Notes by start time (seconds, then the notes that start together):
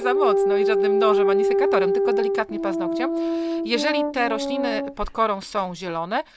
0.00 G4
2.49 E4
3.72 D4
4.13 C#4